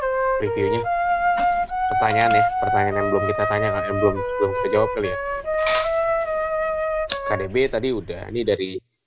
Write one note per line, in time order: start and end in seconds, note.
0.00 0.42 C5
0.45 0.83 A#4
0.83 1.66 F5
1.68 2.09 F#5
2.09 2.49 F5
2.49 2.89 F#5
2.89 4.14 D#5
4.14 4.98 B4
5.01 5.43 C#5
5.44 5.83 D#5
5.83 6.24 E5
6.24 7.08 D#5
7.09 7.50 C#5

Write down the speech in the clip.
reviewnya. Pertanyaan ya pertanyaan yang belum kita tanya kan yang belum belum kita jawab kali ya. KDB tadi udah ini dari